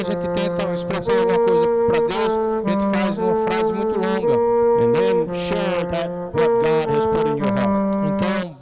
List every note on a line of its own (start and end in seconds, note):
0.00 1.04 F3
1.04 2.10 A#3
2.11 2.62 A3
2.62 3.15 G3
3.15 4.20 A3
4.21 5.25 A#3
5.25 6.30 F3
6.32 6.83 A#3
6.83 7.36 A3
7.39 8.43 G3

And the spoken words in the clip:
a gente tenta expressar alguma coisa para Deus, a gente faz numa frase muito longa. And then share that what God has put in your heart. Então,